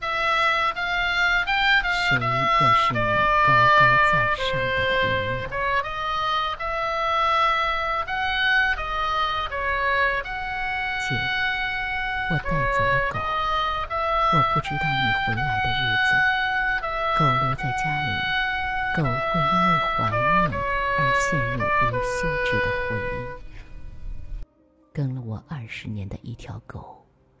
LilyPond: \new Staff \with { instrumentName = "oboe" } { \time 4/4 \tempo 4 = 82 e''4 f''4 g''8 f''8 e''4 | d''2 c''4. cis''8 | dis''4 e''2 fis''4 | dis''4 cis''4 fis''2~ |
fis''4 cis''4 dis''4 e''4 | g''4 fis''2 e''4 | fis''2 e''4. d''8 | cis''4. d''8 b'2 | }